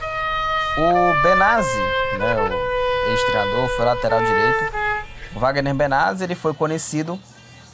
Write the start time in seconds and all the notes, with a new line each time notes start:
0.00 D#5
0.94 D5
1.56 C5
2.18 B4
2.36 A4
2.49 B4
4.08 A4
4.72 G#4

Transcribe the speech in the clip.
O Benazzi, né, o ex-treinador, foi lateral direito. O Wagner Benazzi ele foi conhecido